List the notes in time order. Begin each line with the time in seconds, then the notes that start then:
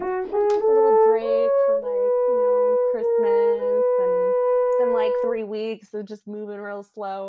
0.00 F#4
0.31 G#4
0.60 A4
1.21 C#5
1.82 B4
2.99 A#4
3.58 B4